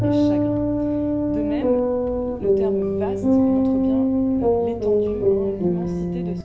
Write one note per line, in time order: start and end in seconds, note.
0.00 1.60 D4
1.61 2.41 B3
2.42 3.22 G3
3.22 4.41 C4
4.41 4.79 A#3
4.79 5.19 G#3
5.20 5.59 G3
5.59 6.40 F3